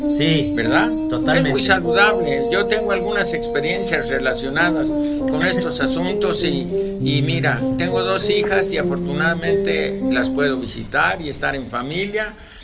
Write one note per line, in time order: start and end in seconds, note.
0.00 0.61 D4
0.63 1.22 D#4
1.22 1.83 C4
1.83 4.56 A#3
4.58 4.88 D#4
4.88 5.19 D4
5.19 5.48 C4
5.48 5.79 B3
5.79 6.07 C4
6.07 6.37 G#3
6.40 6.69 F3
6.69 6.99 G3
6.99 7.58 C3
7.58 7.89 C4
7.89 8.19 A#3
8.21 8.51 G#3
8.52 8.79 G3
8.79 9.40 F3
9.45 10.00 G3
10.00 10.61 C4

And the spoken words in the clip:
Sí. ¿Verdad? Totalmente. Es muy saludable. Yo tengo algunas experiencias relacionadas con estos asuntos y, y mira, tengo dos hijas y afortunadamente las puedo visitar y estar en familia.